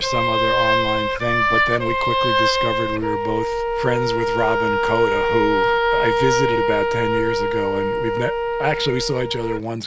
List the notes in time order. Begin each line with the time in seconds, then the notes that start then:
0.02 C5
1.19 D5
1.79 C5
3.02 A#4